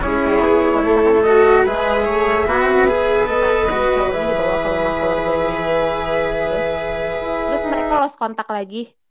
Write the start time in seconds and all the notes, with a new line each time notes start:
0.00 C#4 E4 G#4 C#5
0.39 B3
0.84 A3 A4
1.22 F#4 D#5
1.62 G#3 G#4 B4 E5
2.05 A3 C#5
2.46 B3 F#4 B4
2.87 G#4
3.26 A4 D#5
3.71 F#4
4.10 E3 G#4 E5
7.21 E4
7.62 D#4